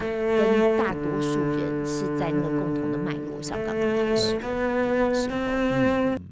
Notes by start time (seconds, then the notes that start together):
0.00 A3
0.89 D3
3.52 A3
4.42 B3
5.29 C4